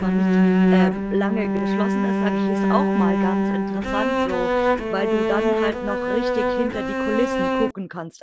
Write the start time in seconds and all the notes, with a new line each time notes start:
0.00 F#3
0.91 G3
3.84 C4
4.29 B3
4.78 A3
5.72 B3
6.73 C4